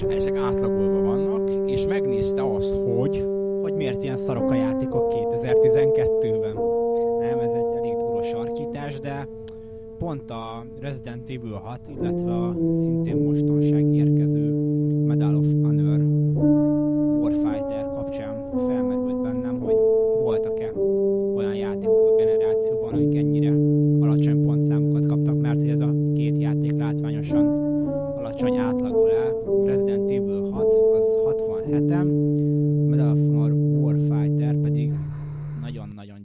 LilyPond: \new Staff \with { instrumentName = "tuba" } { \time 4/4 \tempo 4 = 55 g1 | c'8 ais8 a4 ais2 | a2. f8 e8 | d2. d'4 |
cis'4 b4 a4 g4 | a4 d2.~ | d4 d'8 cis'8 b8 a8 g4 | a4 d2. | }